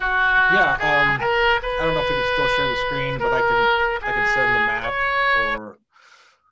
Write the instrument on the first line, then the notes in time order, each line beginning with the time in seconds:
oboe
0.00 F#4
0.78 G#4
1.20 A#4
1.62 B4
3.19 A#4
4.01 G#4
4.82 C#5